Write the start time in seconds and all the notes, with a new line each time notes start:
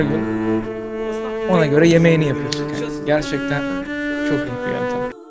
0.00 A2
0.63 A3
1.91 D3
3.21 C#4
3.86 D4
4.47 B3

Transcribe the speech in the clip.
gün ona göre yemeğini yapıyorsun. kanka. Gerçekten çok iyi bir yöntem.